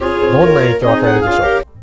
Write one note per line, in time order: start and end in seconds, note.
0.00 0.19 C#4
0.00 0.79 F4
0.00 0.40 G#4
0.00 0.81 C#5
0.21 0.41 C4
0.41 0.81 A#3
0.41 0.81 A#4
0.81 1.22 C4
0.81 1.24 D#4
0.81 1.42 G#4
0.81 1.01 D#5
1.04 1.20 F#5
1.20 1.63 C#4
1.20 1.41 F4
1.20 1.61 F5
1.41 1.62 G4
1.41 1.63 A#4